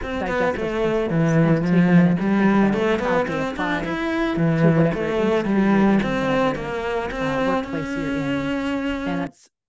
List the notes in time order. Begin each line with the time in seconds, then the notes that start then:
0.02 C4
0.26 B3
0.57 A3
1.10 E3
1.61 F3
2.20 G3
2.73 A3
2.99 B3
3.28 C4
3.56 D4
3.84 E4
4.37 E3
4.94 A3
5.44 G3
6.02 C4
6.55 A#3
7.11 C4
7.64 C#4